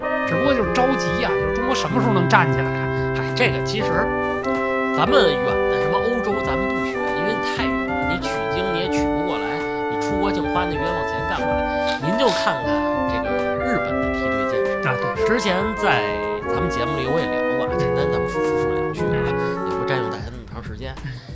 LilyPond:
<<
  \new Staff \with { instrumentName = "trumpet" } { \time 4/4 \tempo 4 = 95 dis''4 d''2 c''4~ | c''2 d''4 e''4 | d''2 e''4 d''4 | e''8 f''8 g''4 fis''2~ |
fis''8 g''8 a''4 g''4 a''4~ | a''4 g''8 f''8 e''4 d''4 | c''2 cis''4 dis''4 | cis''2 b'4 a'4 | }
  \new Staff \with { instrumentName = "horn" } { \time 4/4 d''8 c''4. b'4 g'4~ | g'1~ | g'1~ | g'4 a'2.~ |
a'2 d''4 e''4 | d''2~ d''8 c''4 b'8 | a'4 gis'4 fis'8 e'8 dis'4 | gis'4 fis'4 gis'4 fis'4 | }
  \new Staff \with { instrumentName = "trombone" } { \time 4/4 dis'8 g'8 gis'4 g'8 f'8 e'4~ | e'2 d'4 c'4 | b2 c'4 d'4 | c'8 d'8 e'4 d'2~ |
d'4 e'4 d'4 e'4 | f'4 g'2~ g'8. f'16 | e'4 dis'4 cis'4 b4~ | b4 ais4 gis8 cis'4. | }
  \new Staff \with { instrumentName = "tuba" } { \time 4/4 c'4 f4 g4 c4~ | c2 b4 c'4 | g2 c'4 b4 | c'4 cis'4 d'2~ |
d'4 cis'4 b4 cis'4 | d'8 c'8 b4 c'4 g4 | a4 gis4 ais4 b4 | f4 dis4 f4 fis4 | }
>>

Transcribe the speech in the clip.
只不过就是着急呀、就是中国什么时候能站起来啊？嗨，这个其实咱们远的什么欧洲，咱们不学，因为你太远了，你取经你也取不过来，你出国净花那冤枉钱干嘛？您就看看这个日本的梯队建设。啊，对，之前在咱们节目里我也聊过啊，简单咱们复述两句啊，嗯也不占用大家那么长时间。嗯